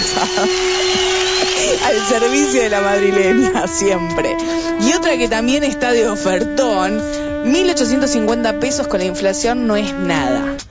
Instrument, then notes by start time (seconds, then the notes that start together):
cello
0.02 F#4
1.76 G4
2.64 F#4
3.53 E4
5.31 D4
9.70 C#4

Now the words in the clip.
sábado. Al servicio de la madrileña, siempre. Y otra que también está de ofertón, 1850 pesos con la inflación no es nada.